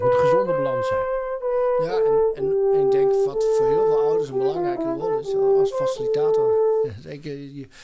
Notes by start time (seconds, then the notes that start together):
0.00 B4
0.46 C5
1.41 B4
1.89 A4
2.38 G4
3.32 A4
4.31 G4
4.54 F4
4.75 E4
5.00 A4
5.23 G4
5.71 C5
5.96 A4